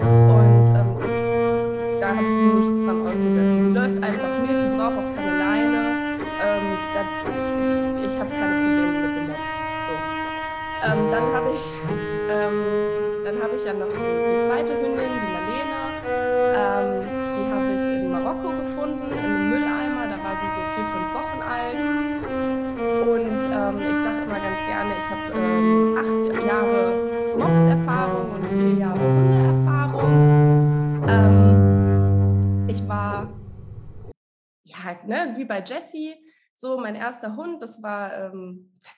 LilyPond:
\new Staff \with { instrumentName = "double bass" } { \time 4/4 \tempo 4 = 58 ais,4 ais4 a4 g4 | c'4 d'4 dis'4 c'4 | d'4 dis'4. dis4 gis8~ | gis4. ais4 dis'4 b8~ |
b8 c'2 d'4 dis'8~ | dis'4 d'8 c'8 ais8 c'8 d'8 dis'8~ | dis'8 a4 ais4 e8 fis8 g8 | c4 d4 g,2 | }